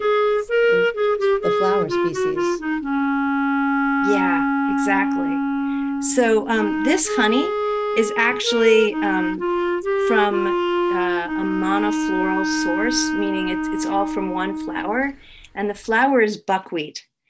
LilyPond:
\new Staff \with { instrumentName = "clarinet" } { \time 4/4 \tempo 4 = 128 gis'4 ais'4 gis'8 g'8 gis'4 | f'8 fis'8 f'8 dis'8 cis'2~ | cis'1~ | cis'2 dis'4 gis'4~ |
gis'2 ais'4 dis'4 | f'4 g'4 f'2 | dis'1~ | dis'1 | }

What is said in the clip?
It's the flower species. Yeah, exactly. So um, this honey is actually um, from uh, a monofloral source, meaning it's, it's all from one flower. And the flower is buckwheat,